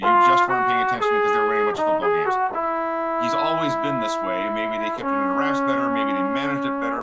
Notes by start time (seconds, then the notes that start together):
0.03 F4
0.48 F#4
1.00 G#4
1.77 D#4
2.02 G#4
2.25 F#4
2.54 E4
5.01 C#4